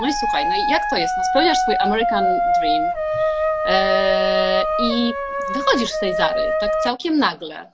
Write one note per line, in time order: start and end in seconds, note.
0.00 0.97 G#5
0.97 1.95 F#5
1.98 2.95 F5
2.95 4.90 D#5
4.90 5.88 C#5
5.90 6.88 D#5